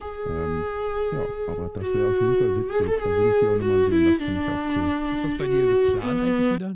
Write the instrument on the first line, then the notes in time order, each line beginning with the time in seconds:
viola
0.01 G#4
1.81 F#4
2.69 G#4
2.87 A4
2.99 G#4
3.61 F#4
3.91 E4
4.19 D4
5.39 F#4
6.02 B3